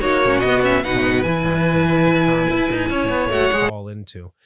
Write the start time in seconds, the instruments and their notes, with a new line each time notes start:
0.00 cello A#3, viola D#4, violin F#4 C#5
0.25 viola C#4
0.40 cello B3, viola B3, violin D#5
0.62 viola C#4, violin E5
0.83 cello B2, viola D#4, violin B4 F#5
1.22 cello E3, viola E4, violin G#5
2.49 cello E4
2.70 cello D#4
2.89 cello C#4, violin C#5
3.08 cello B3
3.29 cello A3, viola F#4, violin F#5
3.51 cello G#3, viola G#4